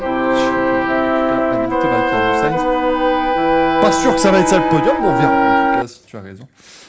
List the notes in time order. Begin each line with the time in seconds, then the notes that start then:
0.00 C3 E4 G4 C5
0.86 C4 E5
1.66 B3 C5 F#5
2.10 A3
2.51 B3 D#4 B4
2.94 G5
3.32 E3 E4
4.18 D#4 G#5
4.99 C#4 A#4 G5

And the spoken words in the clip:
J'ai bien mal. En tout cas, Hamilton, Ricardo, Sainz. Pas sûr que ça va être ça le podium, mais on verra. En tout cas, si tu as raison.